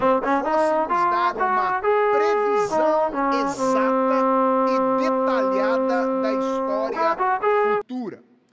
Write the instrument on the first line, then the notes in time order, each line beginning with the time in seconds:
trombone
0.00 C4
0.24 C#4
0.44 D#4
0.89 F4
1.39 F#4
1.82 G#4
2.69 D#4
3.12 C#4
3.56 C4
6.95 E4
7.18 F#4
7.41 G#4